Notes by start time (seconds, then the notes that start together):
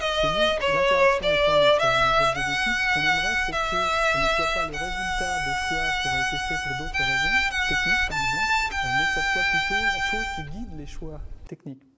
0.00 D#5
0.60 C#5
1.22 D5
1.79 E5
2.34 F#5
3.51 E5
4.73 F#5
6.93 G5
7.50 F#5
8.11 A5
8.71 G5